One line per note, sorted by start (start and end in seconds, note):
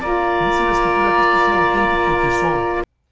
0.00 2.84 A#3
0.00 2.84 F4
0.00 2.83 D5
0.00 2.84 A#5